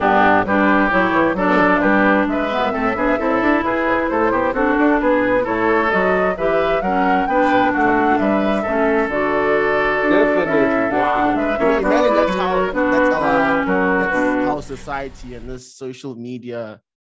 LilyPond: <<
  \new Staff \with { instrumentName = "flute" } { \time 4/4 \tempo 4 = 132 g'4 b'4 cis''4 d''4 | b'4 e''2. | b'4 c''4 a'4 b'4 | cis''4 dis''4 e''4 fis''4 |
g''4 fis''4 e''2 | d''2. e''4 | fis''4 e''4 d''4 cis''4 | b'2 ais'4 b'4 | }
  \new Staff \with { instrumentName = "oboe" } { \time 4/4 d'4 g'2 a'4 | g'4 b'4 a'8 gis'8 a'4 | gis'4 a'8 g'8 fis'4 gis'4 | a'2 b'4 ais'4 |
b'4 fis'4 b'4 a'4~ | a'1~ | a'4 b'8 cis''8 fis'8 b'4 ais'8 | fis'4 g'4 fis'2 | }
  \new Staff \with { instrumentName = "clarinet" } { \time 4/4 b4 d'4 e'4 d'4~ | d'4. b8 c'8 d'8 e'4~ | e'2 d'2 | e'4 fis'4 g'4 cis'4 |
d'2. cis'4 | fis'2. e'4 | d'4. cis'8 d'8 e'8 fis'4 | d'4 cis'2 d'4 | }
  \new Staff \with { instrumentName = "bassoon" } { \time 4/4 g,4 g4 fis8 e8 fis4 | g4 gis4 a8 b8 c'8 d'8 | e'4 a8 b8 c'8 d'8 b4 | a4 fis4 e4 fis4 |
b4 a4 g4 a4 | d2 d'4 cis'4 | d'4 gis8 ais8 b4 fis4 | b4 e4 fis4 b,4 | }
>>